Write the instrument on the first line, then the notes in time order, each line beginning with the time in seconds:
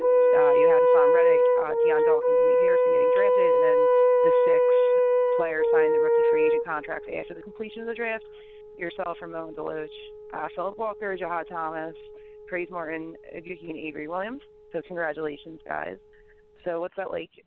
horn
0.00 B4
1.67 A#4
2.22 B4
5.58 A#4
6.66 G#4